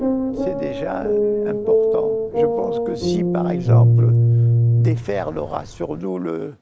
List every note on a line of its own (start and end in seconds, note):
0.00 0.33 C4
0.37 1.02 C#4
1.02 1.64 G#3
1.64 2.31 A3
2.33 3.00 A#3
3.01 3.65 F3
3.65 4.98 A#2